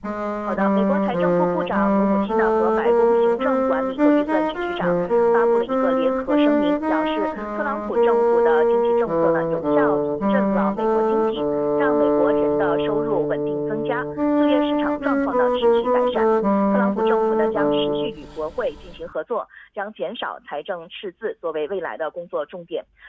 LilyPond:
\new Staff \with { instrumentName = "bassoon" } { \time 4/4 \tempo 4 = 106 gis4 g4 f4 g4 | a4 ais4 c'4 d'8 dis'8 | f'8 f8 ais4 c'4 d'4 | dis'4 gis4 ais2 |
e4 d4 g4 a4 | d1~ | d4 d'4. cis'8 b8 ais8 | b8 a8 g4 a4 d4 | }